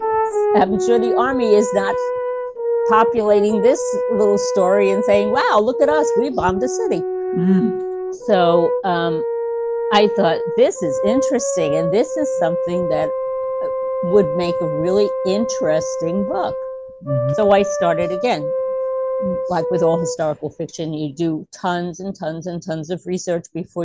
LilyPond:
\new Staff \with { instrumentName = "horn" } { \time 4/4 \tempo 4 = 95 a'8 gis'8 fis'4 b'2 | ais'4 gis'8 ais'8 b'2~ | b'4 ais'4 fis'2~ | fis'4 b'4 ais'2~ |
ais'4 c''4 cis''4 c''4~ | c''1~ | c''2. d''4~ | d''4 c''2 b'4 | }